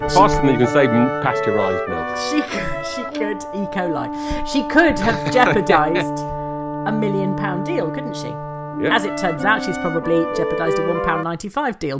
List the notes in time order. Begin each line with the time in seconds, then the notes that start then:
0.00 D3 D4 A4 F#5
0.62 D4 A4 D5
1.24 A3 C#5 E5
1.60 G4
1.86 B3 F#4 B4 D5
2.48 C#4 E4 A4 E5
3.10 D4 F#5
5.01 D3
8.73 D4
9.05 E5
9.37 C4 F#5
10.00 B3 B4 D5
10.32 A3
10.61 G3 G4
10.94 F4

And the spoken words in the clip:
she faster than you can say pasteurized milk. She could, she could E. coli. She could have jeopardised a million pound deal, couldn't she? Yeah. As it turns out, she's probably jeopardised a one pound ninety five deal.